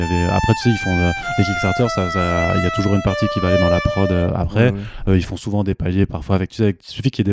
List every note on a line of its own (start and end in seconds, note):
0.00 0.61 A5
0.61 1.22 G5
1.22 1.83 F5
1.84 3.07 E5
3.07 4.30 D5